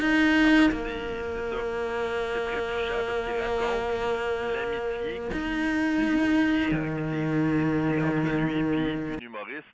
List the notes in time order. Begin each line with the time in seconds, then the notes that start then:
0.00 D#4
0.71 A#3
5.31 D#4
6.71 D#3